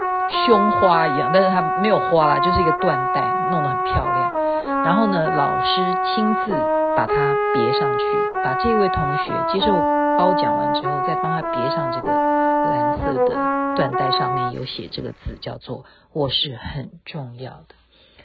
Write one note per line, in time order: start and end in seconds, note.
0.00 0.31 F#4
0.32 0.93 F4
0.93 2.16 F#4
2.20 2.78 F4
2.78 4.02 F#4
4.03 4.32 F4
4.32 4.63 D#4
4.64 5.25 C#4
5.25 6.48 F#4
6.50 7.07 D#4
7.07 8.31 G#4
8.34 9.26 F#4
9.27 9.58 E4
9.59 10.83 D4
10.83 11.42 F#4
11.42 12.03 E4
12.05 12.98 D4
12.99 13.14 C#4
13.14 13.29 B3
13.32 13.92 C#4
13.92 14.54 F#4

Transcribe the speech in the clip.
胸花一样，但是它没有花啦，就是一个缎带，弄得很漂亮。然后呢，老师亲自。把它别上去，把这位同学接受褒奖完之后，再帮他别上这个蓝色的缎带，上面有写这个字，叫做“我是很重要的”。